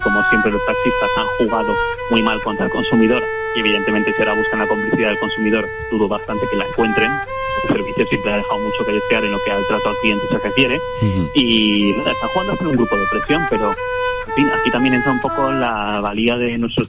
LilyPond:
\new Staff \with { instrumentName = "oboe" } { \time 4/4 \tempo 4 = 122 fis'4 b'2 ais'4 | b'4 a'2.~ | a'1~ | a'8. b'4 g'4 c''4 b'16~ |
b'1~ | b'1 | c''2 d''4 g'8 a'8 | b'4 a'4 gis'4 e'4 | }